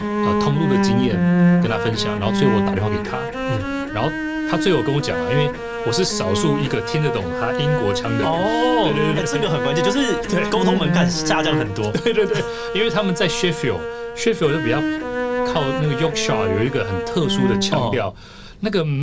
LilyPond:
\new Staff \with { instrumentName = "cello" } { \time 4/4 \tempo 4 = 108 gis4 g4 f4 ais8 gis8 | g4 gis8 ais8 c'8 cis'8 dis'4~ | dis'4 b4 ais4 gis4 | ais4 b4. cis'8 dis'4 |
gis8 ais8 b4 ais8 gis8 fis8 f8 | dis4 ais2.~ | ais2 dis'4 b4 | c'8 ais8 a4 ais4 g4 | }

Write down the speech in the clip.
呃通路的经验跟他分享。然后最后我打电话给他，嗯，然后他最后跟我讲了，因为我是少数一个听得懂他英国腔的人。哦，对对对，这个很关键，就是 沟通门槛下降很多， 对对对，因为他们在 Sheffield，Sheffield 就比较 靠那个 Yorkshire 有一个很特殊的腔调。哦那个